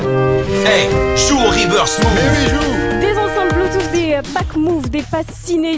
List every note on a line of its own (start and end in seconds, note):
0.00 0.43 C3
0.00 0.45 D#4
0.00 0.46 G4
0.00 0.47 C5
0.43 0.87 G3
0.43 1.34 G4
0.43 0.90 B4
0.43 0.90 D5
0.90 1.35 C4
0.90 1.35 C5
0.90 1.35 D#5
1.34 1.80 D4
1.34 1.79 F4
1.34 4.05 A#4
1.34 1.80 F5
1.80 2.67 D#4
1.80 2.69 D#4
1.80 2.69 G5
2.67 3.11 D4
2.67 3.12 F4
2.67 3.13 G#5
3.12 4.01 D#4
3.12 4.02 D#4
3.12 4.02 G5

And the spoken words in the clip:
Hey, joue au reverse move. Mais oui, joue Des enceintes Bluetooth, des packs Move, des passes ciné.